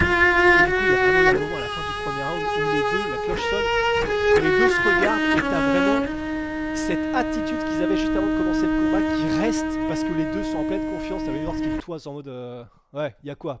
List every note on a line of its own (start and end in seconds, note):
0.00 0.66 F4
0.66 1.34 F#4
1.34 3.36 G#4
3.37 4.04 A#4
4.04 4.38 G#4
4.39 4.69 F#4
4.69 5.03 F4
5.06 5.39 D#4
5.40 6.06 C#4
6.06 11.79 D#4